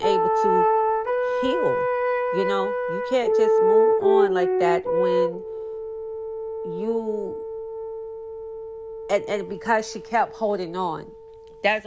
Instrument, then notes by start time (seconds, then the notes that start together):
horn
0.01 A4
1.05 B4
3.22 A4
4.01 G4
4.28 F#4
4.85 B4
5.32 A4